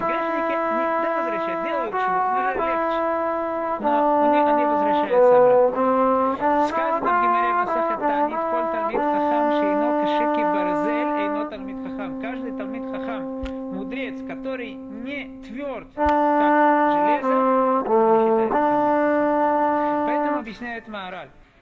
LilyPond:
\new Staff \with { instrumentName = "trombone" } { \time 4/4 \tempo 4 = 94 e'2. fis'4 | e'2 d'2 | b4 c'4 d'8 e'8 f'4 | e'8 d'8 e'4 d'2~ |
d'2 c'2~ | c'1~ | c'4 d'2 c'4 | a4 d'2. | }